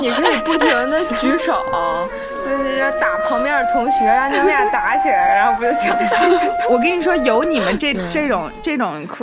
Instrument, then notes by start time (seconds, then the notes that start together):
flute
0.00 D#5
1.39 C5
2.09 C#5
2.78 D#5
3.49 F5
3.85 G5
4.18 G#5
4.90 G5
5.60 F5
6.97 D#5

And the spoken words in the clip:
你可以不停的举手。就是打旁边的同学，让你们俩打起来，然后不就抢戏？我跟你说，有你们这这种这种